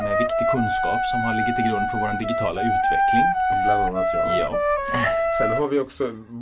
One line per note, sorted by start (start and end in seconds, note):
0.00 0.28 D#5
0.28 0.55 E5
0.55 2.22 F#5
2.22 2.50 E5
2.55 2.82 F#5
2.82 3.33 G5
3.33 3.89 F#5
3.93 4.49 E5
4.51 4.76 D5
4.76 5.04 C#5
5.04 5.60 E5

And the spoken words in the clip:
med viktig kunskap som har ligger till grund för vår digitala utveckling. Bland annat jag. Ja. Sen har vi också